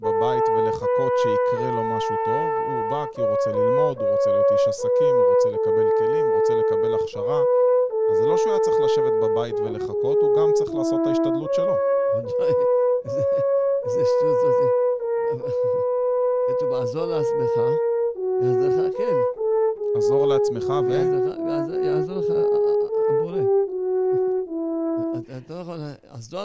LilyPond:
\new Staff \with { instrumentName = "horn" } { \time 4/4 \tempo 4 = 76 a'4 b'4 a'2 | cis''8 b'8 cis''4 b'4 a'4~ | a'4 b'4 a'2 | gis'16 fis'16 gis'4 e'4 cis''4 b'8~ |
b'8 cis''4 b'4. ais'8 b'8~ | b'4. ais'4. fis'4 | b'8 a'8 gis'4 fis'4 e'8 fis'8 | gis'4 a'8 g'8 fis'4 e'4 | }